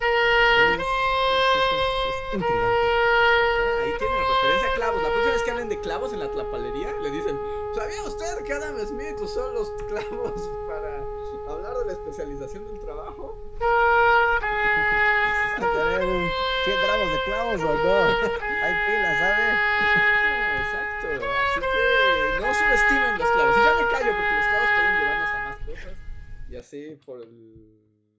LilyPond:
\new Staff \with { instrumentName = "oboe" } { \time 4/4 \tempo 4 = 75 ais'4 c''2 ais'4~ | ais'4 c''4 ais'4 gis'4~ | gis'1~ | gis'1~ |
gis'4 ais'4 gis'4. ais'8 | c''2 ais'4 gis'4~ | gis'2~ gis'8 cis''8 c''4 | gis'4 ais'4 gis'2 | }